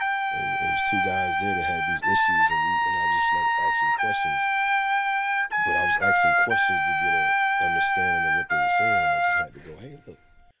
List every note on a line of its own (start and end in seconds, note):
0.00 2.00 G5
2.01 2.49 A5
2.49 3.98 A#5
3.98 5.48 G5
5.50 6.00 G#5
6.00 6.49 F5
6.49 8.49 G5
8.49 9.49 F5